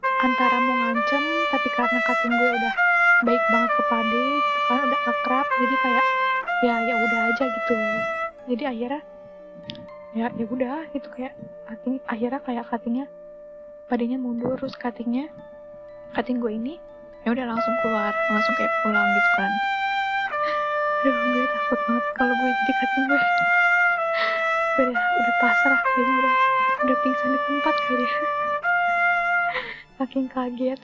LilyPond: \new Staff \with { instrumentName = "trumpet" } { \time 4/4 \tempo 4 = 65 c''4 d''4 e''8 f''16 g''16 f''8 e''8 | d''2 c''4 f''4 | e''4 d''2.~ | d''1~ |
d''2. e''4~ | e''8 f''8 g''4 d''2 | g''4 f''4 e''4 f''4 | c''4 d''2 f''4 | }